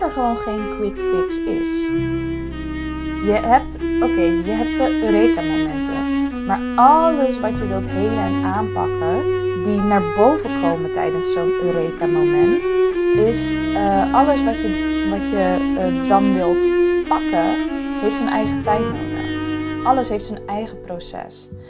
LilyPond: \new Staff \with { instrumentName = "viola" } { \time 4/4 \tempo 4 = 95 gis'4. fis'8 e'2 | dis'2 e'4 dis'4 | e'8 dis'8 cis'4 b2~ | b8 cis'4 fis'2 gis'8~ |
gis'8 cis'8 fis'2 f'4 | fis'8 f'8 dis'4 cis'4 dis'4 | cis'4 c'4 f'4 dis'4 | cis'4. ais8 dis'2 | }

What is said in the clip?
er gewoon geen quick fix is. Je hebt, oké, je hebt de Eureka-momenten. Maar alles wat je wilt helen en aanpakken, die naar boven komen tijdens zo'n Eureka-moment, is uh, alles wat je, wat je uh, dan wilt pakken, heeft zijn eigen tijd nodig. Alles heeft zijn eigen proces.